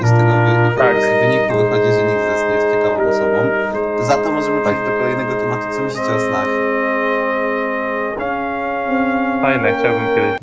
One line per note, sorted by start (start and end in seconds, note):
0.00 0.76 A#2
0.00 0.75 D4
0.00 0.73 F4
0.00 0.76 A#4
0.73 1.50 G3
0.73 5.93 D#4
0.73 1.47 A#4
0.73 1.49 D#5
1.48 2.95 G#3
1.48 2.96 G#4
1.48 2.97 C5
2.95 3.69 G3
2.95 3.72 A#4
3.72 8.16 G#3
3.72 9.65 G#4
3.72 5.94 C5
5.94 8.16 C4
5.94 8.17 D#5
8.18 8.87 C#4
8.18 10.38 C#4
8.18 9.67 F5
8.87 9.61 C4
9.61 10.35 A#3
9.61 10.38 A#4
9.67 10.38 G5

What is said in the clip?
i z tego wy... Tak. z wyniku wychodzi, że nikt z nas nie jest ciekawą osobą. Za to możemy Tak. przejść do kolejnego tematu. Co myślicie o snach? Fajne, chciałbym kiedyś